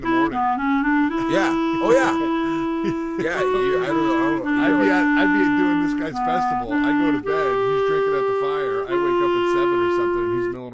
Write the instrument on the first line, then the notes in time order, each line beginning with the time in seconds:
clarinet
0.03 E4
0.31 B3
0.57 C#4
0.82 D4
1.09 E4
3.34 F#4
3.86 E4
4.42 D4
6.10 B3
6.66 D4
7.23 G4
8.88 F4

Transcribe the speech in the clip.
the morning. Yeah. Oh yeah. Yeah. You. I don't know. I don't know. I'd You're be like- at I'd be doing this guy's festival. I go to bed. He's drinking at the fire. I wake up at seven or something, and he's milling